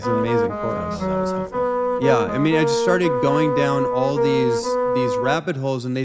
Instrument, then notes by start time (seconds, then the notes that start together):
bassoon
0.01 B3
0.26 A#3
0.48 G#3
0.98 F#3
1.51 B3
2.01 A#3
2.25 G#3
2.49 A#3
3.01 B3
4.14 A#3
4.62 B3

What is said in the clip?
It's an amazing chorus. I don't know if that was helpful. Yeah, I mean, I just started going down all these these rabbit holes, and they